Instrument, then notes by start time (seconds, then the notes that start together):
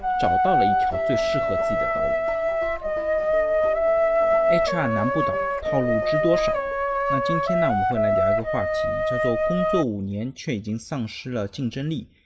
flute
0.00 F#5
0.91 E5
2.80 D#5
3.74 E5
4.66 C#5
5.61 D#5
6.54 C#5
7.47 E5
7.69 F#5
7.94 E5
8.43 D#5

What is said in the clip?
找到了一条最适合自己的道路。HR 难不倒，套路知多少？那今天呢，我们会来聊一个话题，叫做工作五年却已经丧失了竞争力，